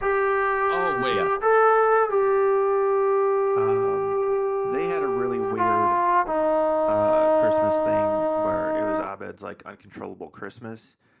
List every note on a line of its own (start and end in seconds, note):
0.01 1.40 G4
1.41 2.09 A4
2.09 5.57 G4
5.57 6.26 F4
6.26 9.05 D#4